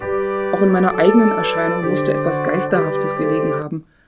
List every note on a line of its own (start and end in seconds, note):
0.00 0.89 G3
0.00 0.91 G4
0.00 0.90 B4
0.00 3.62 D5
0.89 1.80 F#3
0.89 1.35 A4
0.89 1.82 A4
1.38 1.82 B4
1.82 2.72 D3
1.82 2.25 G4
1.82 2.72 C5
2.25 2.70 F#4
2.71 3.18 G3
2.71 3.62 G4
2.71 3.16 B4
3.16 3.62 A3
3.16 3.62 C5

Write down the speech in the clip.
Auch in meiner eigenen Erscheinung musste etwas Geisterhaftes gelegen haben,